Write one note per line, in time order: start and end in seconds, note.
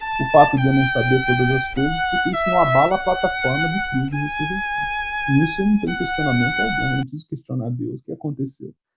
0.00 0.57 A5
0.57 1.74 G5
1.76 2.33 F#5
2.33 2.91 E5
2.91 4.08 F#5
4.12 5.86 G#5
5.86 7.03 F#5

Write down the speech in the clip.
o fato de eu não saber todas as coisas, porque isso não abala a plataforma de cruz e ressurreição. Nisso não tenho questionamento algum, eu não preciso questionar Deus, o que aconteceu.